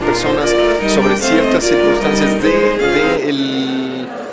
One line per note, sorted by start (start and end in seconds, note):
0.00 0.37 A#2
0.00 0.18 D4
0.00 0.40 F4
0.00 0.21 A#4
0.18 0.38 D#4
0.18 0.41 C5
0.37 0.57 A#3
0.37 0.78 F4
0.37 1.21 A#4
0.37 0.80 D5
0.60 0.80 A3
0.78 1.19 G3
0.78 0.98 D#4
0.78 1.00 D#5
1.01 1.19 D4
1.01 1.21 G5
1.19 1.59 A3
1.19 1.59 C4
1.19 1.61 C5
1.19 1.41 F5
1.41 1.61 D#5
1.59 1.79 A#3
1.59 1.99 F4
1.59 2.41 A#4
1.59 2.00 D5
1.81 2.00 G#3
1.99 2.40 G3
1.99 2.79 D#4
1.99 2.40 D#5
2.40 2.79 G#3
2.40 3.18 G#4
2.40 2.79 C5
2.79 2.99 C#4
2.79 2.99 F4
2.79 3.18 F5
2.99 3.18 C4
2.99 3.18 D#4